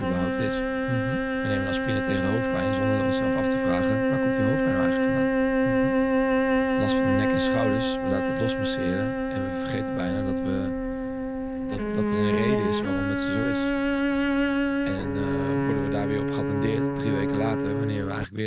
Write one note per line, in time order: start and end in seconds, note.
0.00 11.77 C4
11.77 12.84 G#3
12.84 14.98 C#4
15.01 18.23 C#3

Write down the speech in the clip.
überhaupt is. Mhm, We nemen aspirine tegen de hoofdpijn zonder onszelf af te vragen, waar komt die hoofdpijn nou eigenlijk vandaan? mhm. Last van nek en schouders, we laten het losmasseren. En we vergeten bijna dat, we, dat, dat er een reden is waarom het zo is. En eh, worden we daar weer op geattendeerd drie weken later, wanneer we eigenlijk weer